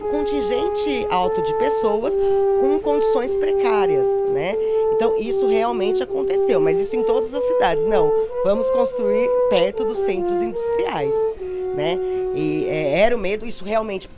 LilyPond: \new Staff \with { instrumentName = "horn" } { \time 4/4 \tempo 4 = 148 gis'2. a'4~ | a'4 g'2 a'4 | g'2. a'4~ | a'4 g'4 fis'4 g'4~ |
g'4 a'4 b'4 a'4~ | a'8 b'8 c''4 b'2 | a'8 g'8 f'4 ais'4 a'4 | fis'1 | }